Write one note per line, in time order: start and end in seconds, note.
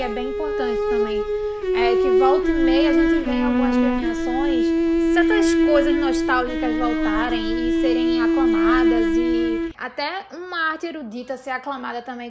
0.00 1.62 G#4
1.62 2.43 F#4
2.43 3.24 E4
3.24 4.02 B3
4.02 6.45 E4
6.47 7.27 D#4
7.27 9.70 E4